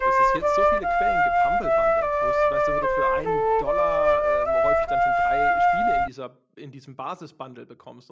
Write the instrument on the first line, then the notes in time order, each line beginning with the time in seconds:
flute
0.00 C5
0.41 D5
0.81 F5
1.62 E5
2.01 D5
2.81 C5
3.24 A4
3.65 D5
4.45 E5
4.86 F5